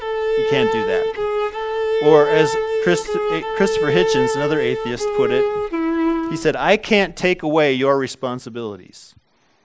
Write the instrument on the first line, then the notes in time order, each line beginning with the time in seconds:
violin
0.00 A4
1.15 G#4
1.52 A4
3.06 G#4
3.41 A4
4.98 G#4
5.71 E4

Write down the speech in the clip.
You can't do that. Or, as Christ- eh, Christopher Hitchens, another atheist, put it, he said, I can't take away your responsibilities.